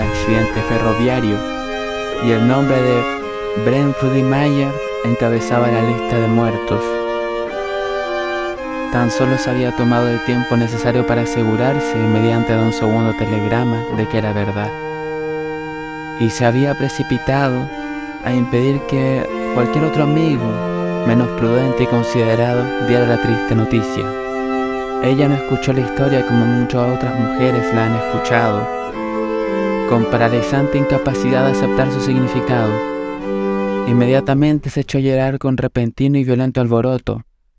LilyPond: <<
  \new Staff \with { instrumentName = "violin" } { \time 4/4 \tempo 4 = 56 gis''4 g''4 f''4 dis''4~ | dis''4 f''4 d''4 g''4 | gis''4 g''4 f''2~ | f''4 g''2.~ |
g''2 f''4 dis''4 | d''4 g''4 e''4. f''8 | g''4 e''2 c''4 | d''8 c''8 b'4 c''4 b'4 | }
  \new Staff \with { instrumentName = "violin" } { \time 4/4 c''8 cis''8 dis''4. cis''8 c''4~ | c''2 ais'4 d''4 | c''4 ais'2.~ | ais'1~ |
ais'4 c''2 a'4 | ais'4 g'2.~ | g'4. a'8 b'4 a'4~ | a'4 g'4 a'4 g'4 | }
  \new Staff \with { instrumentName = "clarinet" } { \time 4/4 dis'4. gis'2~ gis'8~ | gis'4 f'2 g'8 f'8 | dis'2 d'2~ | d'4 dis'2.~ |
dis'2 f'2~ | f'4 d'4 c'2 | d'4 c'4 b4 e'4 | d'1 | }
  \new Staff \with { instrumentName = "double bass" } { \time 4/4 gis8 ais8 c'4 cis'4 gis4~ | gis4 a4 ais4 b4 | c'8 d'8 dis'4 ais2~ | ais4 dis2. |
dis'8 d'8 c'8 ais8 a4 f4 | ais4 b4 c'2 | b4 c'4 gis4 a8 g8 | fis4 g4 fis4 g4 | }
>>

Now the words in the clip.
accidente ferroviario y el nombre de Brentford Mayer encabezaba la lista de muertos. Tan solo se había tomado el tiempo necesario para asegurarse, mediante un segundo telegrama, de que era verdad. Y se había precipitado a impedir que cualquier otro amigo, menos prudente y considerado, diera la triste noticia. Ella no escuchó la historia como muchas otras mujeres la han escuchado, con paralizante incapacidad de aceptar su significado. Inmediatamente se echó a llorar con repentino y violento alboroto